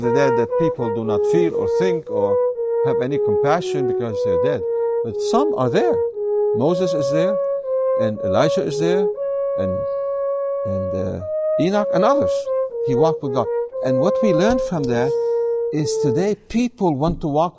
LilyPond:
\new Staff \with { instrumentName = "horn" } { \time 4/4 \tempo 4 = 118 ais'4 b'8 ais'8 gis'4 ais'4 | b'4 ais'4 gis'4 fis'4 | b'4 ais'4 gis'4 ais'4 | gis'4 cis''2 c''4 |
cis''4 gis'4 cis''2~ | cis''2 dis''4 cis''4~ | cis''8 c''8 ais'4 gis'8 ais'8 c''4~ | c''4 ais'2 a'4 | }